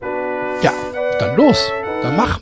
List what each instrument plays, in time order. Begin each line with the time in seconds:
0.01 tuba B3, trombone D4, horn F#4, trumpet B4
0.93 trombone B4, horn D5, trumpet F#5
1.37 tuba C#4, trombone A4, horn C#5, trumpet E5
1.83 tuba D#4, horn B4, trumpet F#5
2.07 tuba D4, horn F5
2.23 horn A#4